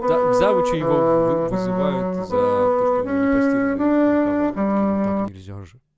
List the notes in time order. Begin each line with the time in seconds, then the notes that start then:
0.00 B3
0.79 E3
1.50 F#3
2.29 B3
3.03 C#4
3.77 D4
4.55 G3